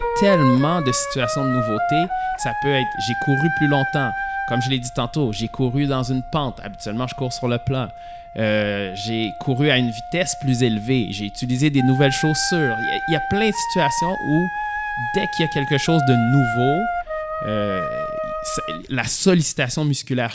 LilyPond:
\new Staff \with { instrumentName = "flute" } { \time 4/4 \tempo 4 = 102 ais'8 c''8 cis''4 dis''4 f''8 fis''8 | gis''4 g''2. | f''1~ | f''1~ |
f''1 | g''2. ais''4 | gis''2. f''4~ | f''4 dis''2. | }